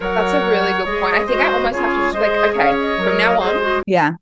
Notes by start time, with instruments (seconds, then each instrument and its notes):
0.00 bassoon F#3, clarinet A#4, oboe C#5, flute F#5
0.84 bassoon G#3, clarinet G#4, flute D#5
1.26 clarinet F#4, oboe C5
1.70 bassoon C#3, clarinet F4, oboe G#4, flute C#5
2.12 bassoon G#3, clarinet G#4, oboe C5, flute D#5
2.53 bassoon C#4, oboe C#5, flute F5
2.80 flute D#5
2.97 bassoon F#3, clarinet A#4
3.39 bassoon G#3, clarinet G#4, oboe C5
3.61 clarinet F#4